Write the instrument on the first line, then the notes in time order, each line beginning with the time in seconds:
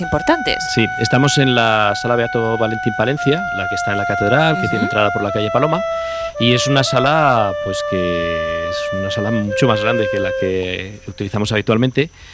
clarinet
0.00 F#5
3.15 F5
5.25 E5
6.33 D5
6.84 E5
7.11 F5
7.34 D5
9.46 C5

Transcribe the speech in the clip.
importantes. Sí, estamos en la sala Beato Valentín Palencia, la que está en la catedral, que tiene entrada por la calle Paloma. Y es una sala, pues que es una sala mucho más grande que la que utilizamos habitualmente.